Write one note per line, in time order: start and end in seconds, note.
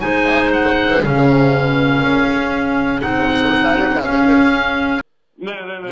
0.00 1.03 G#3
0.00 1.00 D#4
0.00 1.03 C5
0.00 0.50 G#5
0.52 1.02 F#5
1.03 2.02 C#3
1.03 3.01 C#4
1.03 5.01 G#4
1.03 3.01 F5
2.02 3.02 C#4
3.01 4.01 C4
3.01 4.01 D#4
3.01 4.01 F#5
4.01 5.01 C#4
4.01 5.01 F5